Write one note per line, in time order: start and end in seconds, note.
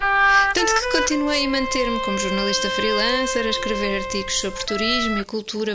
0.00 0.54 G4
0.57 0.81 A4
0.81 1.09 B4
1.10 4.67 C5
4.67 5.22 E5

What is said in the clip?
Tanto que continuei a manter-me como jornalista freelancer, a escrever artigos sobre turismo e cultura